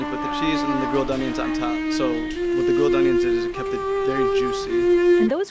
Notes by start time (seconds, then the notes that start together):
0.00 D4
1.18 D#4
2.35 F4
3.53 G4
4.69 F4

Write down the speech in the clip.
you put the cheese and then the grilled onions on top. So what the grilled onions did is it kept it very juicy and those